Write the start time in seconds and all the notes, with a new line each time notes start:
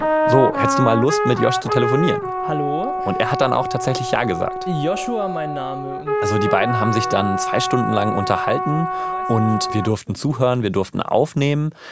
0.00 D#4
0.53 C#4
1.08 G#4
1.36 F#4
1.68 G#4
2.21 F#4
6.06 G#4
6.60 F#4